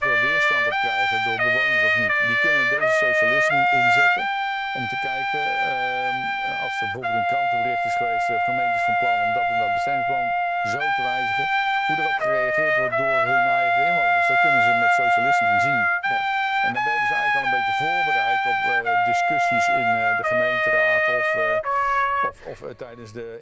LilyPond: \new Staff \with { instrumentName = "trumpet" } { \time 4/4 \tempo 4 = 86 d''4 g''4 dis''4 d''4 | dis''4 f''4 g''2~ | g''2 f''2~ | f''2.~ f''8 g''8~ |
g''4. dis''4 e''8 f''4~ | f''2. g''4 | gis''4 g''2 f''4~ | f''4 dis''2 cis''4 | }